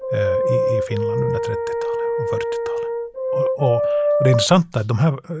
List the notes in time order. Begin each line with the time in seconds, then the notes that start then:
0.00 C5
0.89 A#4
3.14 C5
3.58 D5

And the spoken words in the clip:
i, i Finland under 30-talet och 40-talet. Och, och, och, det intressanta är att de här,